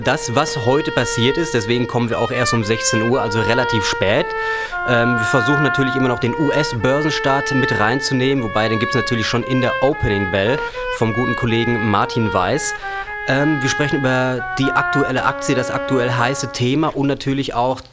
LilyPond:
\new Staff \with { instrumentName = "oboe" } { \time 4/4 \tempo 4 = 115 ais'1 | dis''8 d''8 c''4 ais'2 | a'4 f'2. | ais'4 a'2. |
cis''2 c''4 gis'4 | ais'8 b'8 cis''4 gis'4 ais'4 | gis'8 g'8 gis'2~ gis'8 fis'8 | f'4 cis'2. | }